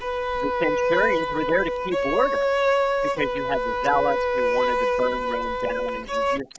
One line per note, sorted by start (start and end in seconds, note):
0.00 1.91 B4
1.91 3.17 C#5
3.17 6.04 B4
6.07 6.39 C#5